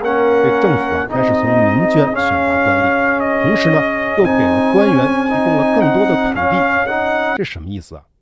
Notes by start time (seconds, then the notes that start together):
0.00 A#3 C#4 A#4 F#5
1.07 C4 D#4 G#4 D#5
2.12 C#4 F5
3.19 D#5
4.23 C4 D#4 G#5
4.78 C#4
5.29 D#4
5.80 F#5
6.34 C#4 F5
6.86 D#4 F#5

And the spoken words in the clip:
这政府啊开始从民捐选拔官吏，同时呢又给了官员提供了更多的土地。这什么意思啊？